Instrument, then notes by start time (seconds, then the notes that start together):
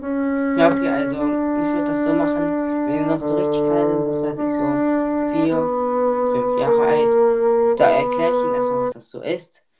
bassoon
0.00 C#4
1.18 D4
3.19 D3
4.35 D4
5.49 B3
6.64 A#3
7.76 B3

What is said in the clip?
Ja, okay, also ich würde das so machen, wenn die noch so richtig klein sind, was weiß ich, so vier, fünf Jahre alt, da erkläre ich ihnen erstmal, was das so ist.